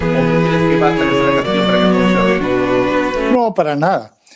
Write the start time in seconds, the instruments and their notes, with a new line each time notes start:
0.00 cello E3, viola B3, violin G#4 B4
0.47 viola E4
0.96 cello C#3, violin C#5
1.44 cello F#3, viola A#3, violin F#4 D5
1.70 viola B3
1.92 violin C#5
2.17 viola A#3
2.39 cello B2, viola D4, violin B4
2.91 cello B3
3.14 cello A3, viola C#4